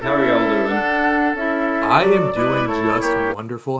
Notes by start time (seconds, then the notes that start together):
0.00 C#4 E4 A4 E5
0.66 D4 F#5
1.34 C#4 E4 E5
1.96 F#3 F#4 D5
2.35 G#3 E4 B4
2.66 A3 A4 C#5
3.01 A#3 G4